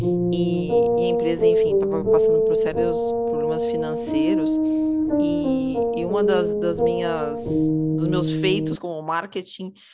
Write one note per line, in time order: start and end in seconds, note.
0.00 0.67 F3
0.68 1.36 A#3
1.39 1.69 A3
1.69 2.02 G3
2.04 2.72 A3
2.75 4.07 A#3
4.07 5.08 D#4
5.09 5.43 D4
5.43 5.74 C4
5.74 6.07 A#3
6.07 6.75 G#3
6.77 7.45 A#3
7.46 8.75 D#3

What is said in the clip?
e, e a empresa, enfim, estava passando por sérios problemas financeiros e, e uma das, das minhas dos meus feitos como marketing